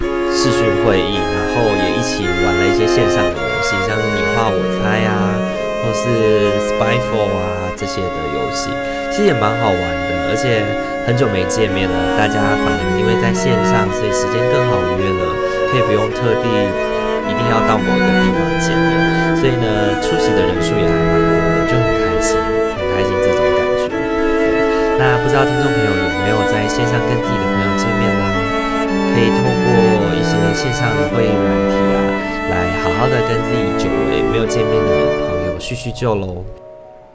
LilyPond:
<<
  \new Staff \with { instrumentName = "violin" } { \time 4/4 \tempo 4 = 54 cis''4 gis''4 f''8 dis''8 f''8 fis''8 | dis''2. f''4~ | f''2~ f''8 fis''4. | e''8 dis''4 cis''4 dis''4 e''8 |
fis''8 g''4 fis''4 e''4.~ | e''8 d''4 e''4 fis''4.~ | fis''8 e''4. a''4 fis''4 | e''2. d''4 | }
  \new Staff \with { instrumentName = "violin" } { \time 4/4 gis'2. cis''4~ | cis''4 c''2 cis''4~ | cis''2.~ cis''8 b'8 | ais'8 b'4 cis''4 b'4.~ |
b'2 a'8 gis'4 a'8~ | a'8 b'4 a'2 b'8~ | b'4. a'2~ a'8 | b'4 a'4. g'8 fis'4 | }
  \new Staff \with { instrumentName = "viola" } { \time 4/4 f'4 dis'4 f'4 ais'4~ | ais'4 gis'2.~ | gis'2~ gis'8 cis'4 fis'8~ | fis'2.~ fis'8 b8~ |
b8 e'4. dis'8 e'4.~ | e'8 fis'4 e'4 d'4.~ | d'4. cis'4 d'4.~ | d'2 cis'4 a4 | }
  \new Staff \with { instrumentName = "cello" } { \time 4/4 cis'4 c'4 cis'8 c'8 ais8 gis8 | fis4 gis2 cis'4~ | cis'2 b8 ais8 gis8 fis8~ | fis8 b4 ais4 b8 a8 gis8 |
fis8 e4 b4 e4 a8~ | a8 b4 cis'4 d'8 cis'8 b8 | a8 g4 a8 g8 fis8 e8 d8 | g4 a4 a,4 d4 | }
>>